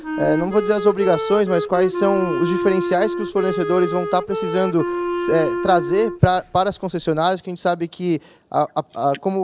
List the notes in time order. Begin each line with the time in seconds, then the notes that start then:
0.00 D#4
0.47 G#4
0.96 A4
1.43 G#4
1.69 F#4
1.91 F4
3.32 G#4
4.26 A4
4.75 F4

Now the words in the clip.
é, não vou dizer as obrigações, mas quais são os diferenciais que os fornecedores vão estar precisando é, trazer pra, para as concessionárias, que a gente sabe que, a, a, a, como